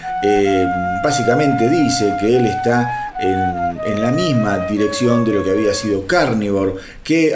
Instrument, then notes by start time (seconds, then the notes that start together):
flute
0.00 F#5
0.43 F5
2.30 F#5
2.68 G#5
3.12 F#5
3.52 F5
3.75 D#5
4.75 C#5